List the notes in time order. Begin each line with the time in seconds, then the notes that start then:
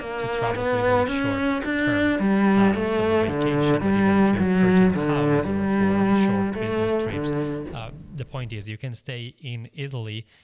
0.00 A#3
0.55 B3
1.07 C#4
1.64 D4
2.19 G3
2.74 A3
3.27 D3
3.80 G3
4.39 F#3
4.94 D3
5.44 G3
6.54 A3
7.11 D3